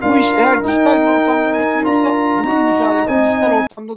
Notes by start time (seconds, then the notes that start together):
0.00 D4 F4 A#4 F5
0.61 D#4 G5
1.53 G#5
1.84 D4 F4 A#5
2.44 D#4 F#4 D#5
3.08 C4 D#4 G#5